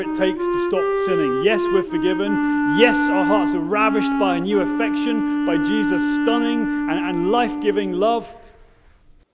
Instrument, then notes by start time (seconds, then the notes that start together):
clarinet
0.00 D#4
0.35 F4
0.72 G4
1.47 F4
1.85 D#4
2.22 D4
3.70 C#4
4.46 D4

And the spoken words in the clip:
it takes to stop sinning. Yes, we're forgiven. Yes, our hearts are ravished by a new affection, by Jesus' stunning and, and life giving love.